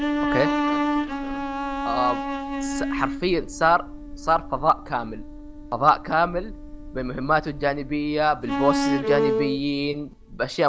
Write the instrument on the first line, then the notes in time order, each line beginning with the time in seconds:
viola
0.00 D4
1.08 C#4
3.18 D4
8.48 C#4
9.02 A3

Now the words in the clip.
okay؟ okay حلو. آه حرفيا صار صار فضاء كامل فضاء كامل بمهماته الجانبية بال bosses الجانبيين بأشياء